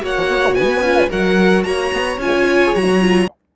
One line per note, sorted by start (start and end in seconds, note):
0.00 0.57 A#3
0.00 0.82 F#4
0.00 0.56 C#5
0.00 0.54 F#5
0.54 0.80 B3
0.54 1.10 B4
0.54 1.08 G#5
0.80 1.07 C#4
0.80 1.09 F4
1.09 1.64 F#3
1.09 2.18 F#4
1.09 1.64 A#4
1.09 1.63 F#5
1.63 1.91 A#3
1.63 3.28 C#5
1.63 2.17 A#5
1.92 2.17 B3
2.17 2.72 C#4
2.17 2.75 F4
2.17 2.74 G#5
2.74 3.28 F#3
2.74 3.00 F#4
2.74 3.28 A#5
3.00 3.27 F4